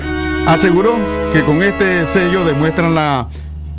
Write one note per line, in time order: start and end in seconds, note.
0.00 1.48 D#4
0.00 0.77 D#4
0.00 0.77 F#4
0.00 0.74 F#5
0.76 1.52 G#3
0.76 1.50 B4
0.76 2.98 E5
1.49 2.98 A#3
1.49 2.97 C#4
1.49 2.98 C#5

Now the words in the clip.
aseguró que con este sello demuestran la